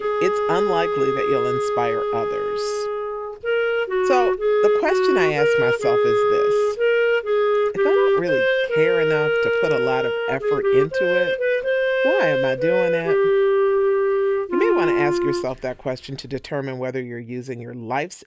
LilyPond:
\new Staff \with { instrumentName = "clarinet" } { \time 4/4 \tempo 4 = 124 gis'1~ | gis'2. ais'4 | fis'4 gis'4 fis'4 ais'4 | gis'2 ais'4 gis'4 |
g'4 c''4 ais'2~ | ais'4. gis'8 g'8 c''4 b'8 | c''2 b'4 g'4~ | g'2 f'2 | }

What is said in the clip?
It's unlikely that you'll inspire others. So, the question I ask myself is this If I don't really care enough to put a lot of effort into it, why am I doing it? You may want to ask yourself that question to determine whether you're using your life's